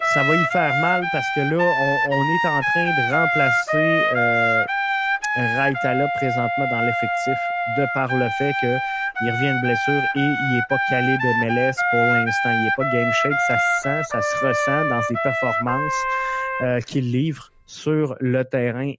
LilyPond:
\new Staff \with { instrumentName = "trumpet" } { \time 4/4 \tempo 4 = 115 e''4 f''4 g''4 a''4 | ais''4 gis''8 g''8 f''4 dis''4 | f''4 g''4 gis''4 f''4~ | f''2.~ f''8 g''8~ |
g''4. fis''4 g''4 fis''8~ | fis''8 g''4 a''8 g''8 f''4 g''8~ | g''8 e''4 f''4 e''8 d''4~ | d''4 e''4 c''2 | }